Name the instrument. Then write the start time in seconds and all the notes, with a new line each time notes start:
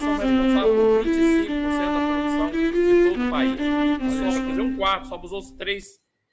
viola
0.00 D4
0.20 C4
0.61 A3
1.04 E4
1.47 D4
2.52 E4
2.72 F4
3.15 B3
3.34 C4
3.58 D4
3.99 C4